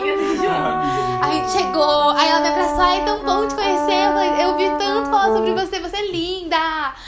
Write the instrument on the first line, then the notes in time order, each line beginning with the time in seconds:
trombone
0.00 G4
0.37 F#4
1.98 D4
3.19 C#4
3.63 D4
4.83 C#4
5.21 A3